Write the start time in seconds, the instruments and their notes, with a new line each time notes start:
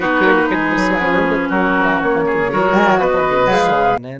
0.00 bassoon B3, clarinet D#4, oboe F#4, flute B4
0.23 bassoon A#3
0.50 bassoon G#3, oboe G#4
0.76 bassoon F#3
1.00 bassoon F3, clarinet C#4
1.48 bassoon F#3, oboe F#4, flute A#4
2.01 bassoon A#3, flute C#5
2.26 oboe G#4
2.50 bassoon F#3, clarinet F#4, oboe A#4
2.99 bassoon B3, oboe B4, flute D#5
3.48 bassoon G#3, clarinet G#4, flute F5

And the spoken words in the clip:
mecânica de você ah, anda ponto A ao ponto B e É, fala com alguém é. só, né?